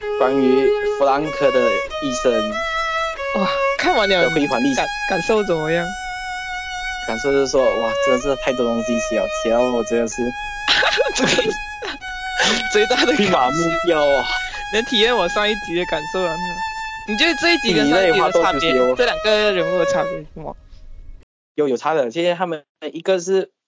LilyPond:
\new Staff \with { instrumentName = "violin" } { \time 4/4 \tempo 4 = 95 gis'2 cis''4 dis''4 | e''4 cis''4 fis''4 gis''4~ | gis''8 fis''2.~ fis''8 | cis''4 dis''2. |
gis''2. fis''4~ | fis''4 e''4 fis''4 gis''4~ | gis''4 a''2 gis''4 | fis''4 e''4 dis''4 cis''4 | }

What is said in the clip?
关于弗兰克的一生。哇，看完了的辉煌历史感感受怎么样？感受就是说，哇，真的是太多东西写了，写到我真的是这个最大的目标啊！能体验我上一集的感受了呢？你觉得这一集跟上一集的差别？这两个人物的差别是什么？有有差的，现在他们一个是